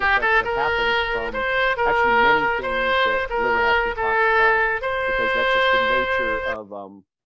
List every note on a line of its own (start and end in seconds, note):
0.00 0.20 G4
0.21 0.43 A4
0.44 1.32 A#4
1.33 1.76 C5
1.77 2.62 A#4
2.62 3.28 C5
3.29 3.95 A#4
3.96 4.81 A4
4.81 6.56 C5